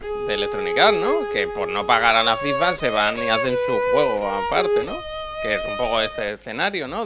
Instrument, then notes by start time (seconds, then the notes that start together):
violin
0.02 G#4
2.08 C#5
2.79 D#5
3.16 C#5
3.47 B4
4.21 A#4
4.54 G#4
4.87 D#5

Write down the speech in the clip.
de Electronic Arts, ¿no? Que por no pagar a la FIFA se van y hacen su juego aparte, ¿no? Que es un poco este escenario, ¿no?